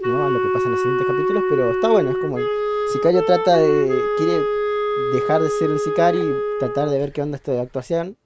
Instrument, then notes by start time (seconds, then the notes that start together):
clarinet
0.00 F#4
2.33 G#4
3.12 A4
3.50 F#4
3.87 G#4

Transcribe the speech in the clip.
¿no? A lo que pasa en los siguientes capítulos, pero está bueno, es como el sicario trata de, quiere dejar de ser un sicario y tratar de ver qué onda esto de actuación